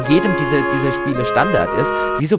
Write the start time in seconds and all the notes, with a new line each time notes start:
0.00 C#3 G#4 C#5
0.07 F4
1.12 G#3 G#4 C5 D#5
1.65 F#4 A#4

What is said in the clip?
jedem dieser, dieser Spiele Standard ist. Wieso